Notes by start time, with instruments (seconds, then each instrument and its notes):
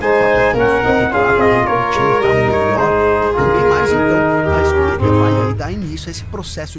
0.00 tuba G#3, trombone D#4, violin C5, trumpet G#5
0.53 tuba A#3, trombone C#4, violin A#4, trumpet F#5
0.84 tuba C4, trombone D#4
1.11 tuba C#4, trombone F4, violin G#4, trumpet F5
1.37 tuba C4, trumpet D#5
1.66 tuba A#3, violin A#4, trumpet C#5
1.94 tuba G#3
2.19 tuba G3, trumpet D#5
2.25 trombone D#4
2.52 trumpet C#5
2.76 tuba G#3, violin G#4, trumpet C5
3.33 tuba C#3, trombone F4, trumpet A#4
3.89 tuba D#3, trombone D#4
4.43 tuba D#2, violin G4
4.73 trombone C#4
4.97 tuba G#2, trombone C4, violin D#4, trumpet G#4